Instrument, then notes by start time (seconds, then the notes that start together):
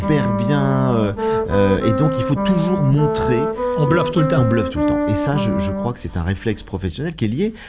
bassoon
0.00 G3
1.15 A3
1.49 B3
1.79 C4
2.34 G3
2.96 A3
3.55 B3
4.14 C4
4.74 D4
5.32 G3